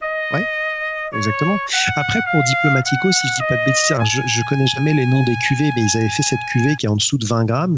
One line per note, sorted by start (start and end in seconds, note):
0.01 1.12 D#5
1.12 1.68 C#5
1.72 2.26 F#5
2.26 2.83 F5
2.85 3.39 F#5
3.39 3.96 D#5
3.99 6.78 G#5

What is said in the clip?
Ouais, exactement. Après, pour Diplomatico, si je dis pas de bêtises, je, je connais jamais les noms des cuvées, mais ils avaient fait cette cuvée qui est en dessous de 20 grammes,